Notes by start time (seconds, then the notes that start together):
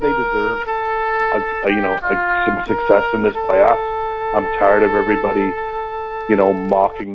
0.00 A#4
0.66 A4
1.67 G4
2.01 F4
2.67 A#4
3.34 A4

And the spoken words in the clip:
they deserve a, a you know a, some success in this playoffs. I'm tired of everybody you know, mocking